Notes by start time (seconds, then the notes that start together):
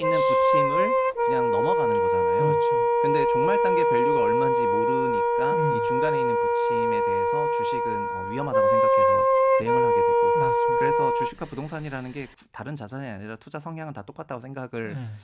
0.00 C5
1.14 A#4
8.50 C5
9.63 A#4